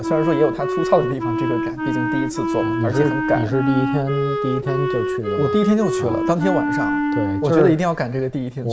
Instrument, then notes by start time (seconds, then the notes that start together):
clarinet
0.00 E4
0.56 F#4
1.17 E4
1.74 D#4
2.32 E4
2.88 D#4
3.47 C#4
4.04 G#4
4.63 F#4
5.20 G#4
5.77 F#4
6.05 E4
6.36 D4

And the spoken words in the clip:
虽然说也有它粗糙的地方，这个展毕竟第一次做，而且很赶。你是第一天第一天就去了？我第一天就去了，当天晚上。对，我觉得一定要赶这个第一天去。